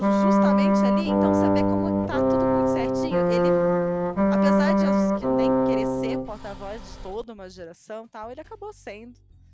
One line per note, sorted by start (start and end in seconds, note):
0.00 1.03 G3
1.03 2.07 G2
2.11 3.10 C3
3.10 4.13 F3
4.15 5.19 G3
5.20 6.24 C3